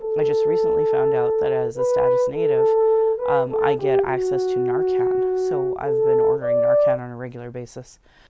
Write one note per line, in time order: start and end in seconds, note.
0.00 1.75 A4
1.75 2.32 B4
2.32 3.18 A4
3.18 3.47 B4
3.50 3.79 A4
3.79 4.04 G4
4.04 5.79 F#4
5.82 6.40 A4
6.41 6.99 D5